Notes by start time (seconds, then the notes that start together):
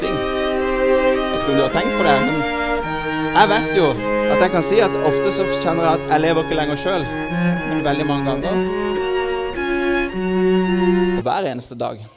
0.00 C4 D#4 G4 D#5
0.60 C5
1.15 D#5
1.40 A#3
1.69 G#3 C5 F5
2.26 A#3 D4 A#4
2.82 D#3 D#4 G5
3.94 G#3 G#4 C5
4.46 C#3 F4 C#5
6.17 C#5 G#5
7.03 D#3
7.30 F3
7.57 D#3
7.86 C#3
8.40 F#3 F#4 A#5
8.67 G#3
8.98 A#3
9.54 C#4 F4 G#5
10.09 F#3 F#4 A#5
10.66 F4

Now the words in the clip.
ting. Jeg vet ikke om du har tenkt på det, men jeg vet jo at jeg kan si at ofte så kjenner jeg at jeg lever ikke lenger sjøl. men veldig mange ganger. Og hver eneste dag